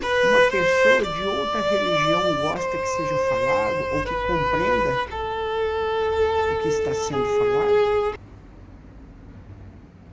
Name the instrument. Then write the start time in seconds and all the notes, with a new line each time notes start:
violin
0.02 B4
0.49 C5
1.03 D5
2.56 C5
4.05 B4
5.10 A4
7.11 G#4